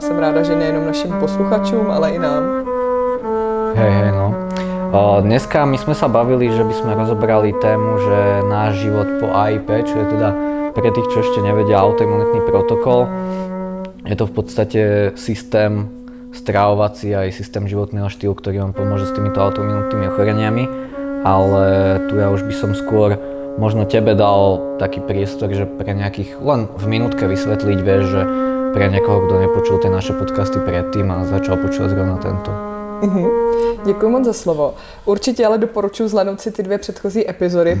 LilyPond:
\new Staff \with { instrumentName = "bassoon" } { \time 4/4 \tempo 4 = 56 d'4 g4 c'8 b8 a8 g8 | fis4 gis4 a4 b4 | cis'4 d'4 b4 ais4 | fis4 b2.~ |
b4. c'2 cis'8~ | cis'4. cis2~ cis8~ | cis4 cis'4 c'4 ais4 | c'4 cis'4 gis4 ais8 gis8 | }